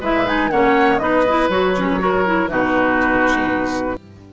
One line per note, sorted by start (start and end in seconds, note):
0.00 0.50 G#3
0.00 0.26 E4
0.00 0.50 B4
0.00 0.27 E5
0.26 0.50 D#4
0.26 0.50 G#5
0.50 1.00 A#3
0.50 0.99 C#4
0.50 1.01 C#5
0.50 0.98 F#5
0.98 1.48 B3
0.98 1.24 D#4
0.98 2.01 B4
0.98 1.48 D#5
1.28 1.50 E4
1.48 2.48 F#3
1.48 1.75 F#4
1.48 2.49 C#5
1.76 1.99 C#4
1.99 2.24 F#4
1.99 2.50 A#4
2.25 2.49 E4
2.49 3.97 B2
2.49 3.97 D#4
2.49 3.97 F#4
2.49 3.97 B4